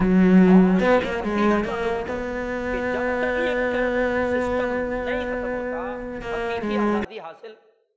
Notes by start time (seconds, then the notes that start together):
0.00 F#3
0.80 B3
1.03 A#3
1.23 G#3
1.64 A#3
2.08 B3
6.21 A#3
6.62 G#3